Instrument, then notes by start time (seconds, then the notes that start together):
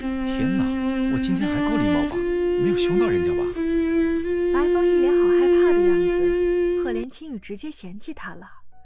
viola
0.00 C4
1.40 D4
2.11 F4
3.55 E4
4.24 F4